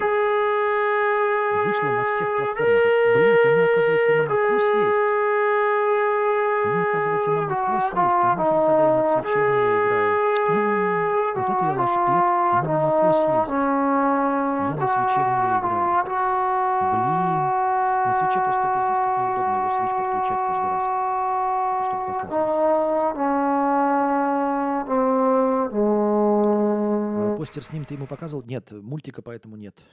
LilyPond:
\new Staff \with { instrumentName = "trombone" } { \time 4/4 \tempo 4 = 70 gis'2. ais'4~ | ais'4 gis'2.~ | gis'8. fis'8 f'8 dis'4 gis'4~ gis'16~ | gis'4~ gis'16 fis'8 f'4 dis'4 cis'16~ |
cis'4~ cis'16 fis'4 f'8 fis'4~ fis'16~ | fis'1~ | fis'2 dis'4 cis'4~ | cis'4 c'4 gis2 | }